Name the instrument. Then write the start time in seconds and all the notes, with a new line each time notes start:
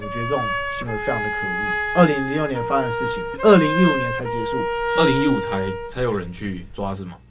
oboe
0.00 C#5
0.86 G#4
2.53 A#4
3.38 C5
4.23 A#4